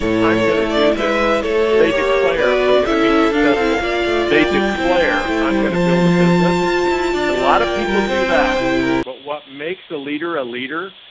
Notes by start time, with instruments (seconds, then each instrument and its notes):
0.00 cello A2, viola E4, violin A4 C#5
0.47 cello A3
0.69 violin D5
0.96 cello G#3, violin B4 E5
1.42 cello A3, violin A4 C#5
1.68 viola F#4
1.89 cello A#3, viola G4, violin C#5
2.34 cello B3, viola F#4, violin B4 D5
2.85 cello C#4, viola E4, violin A4 E5
3.31 cello D4, viola D4, violin F5
3.54 cello C4, viola E4
3.79 cello A#3, viola F4, violin D5
4.05 cello A3
4.27 cello A#3, violin G5
4.50 cello G3
4.76 cello C4, viola E4, violin C5
5.00 cello A#3, viola D4
5.24 cello A3, viola E4
5.49 cello G3
5.70 cello F3, viola F4, violin A5
6.63 cello F4
6.89 cello E4
7.13 cello D4, violin D5
7.38 cello C4
7.60 cello A#3, violin G5
7.86 cello G3, violin A#4
8.08 cello C4, violin C5
8.32 viola D4
8.57 cello C3, viola E4
8.81 violin A#4